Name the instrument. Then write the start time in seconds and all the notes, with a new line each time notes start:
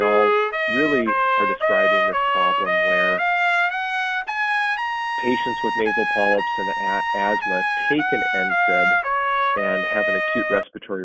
trumpet
0.00 G#4
0.52 D#5
1.06 C5
1.60 D#5
2.12 C#5
2.65 D#5
3.18 F5
3.70 F#5
4.26 G#5
4.77 A#5
5.84 G#5
6.38 A#5
7.41 G#5
7.98 F#5
8.50 F5
9.03 C#5
9.56 D#5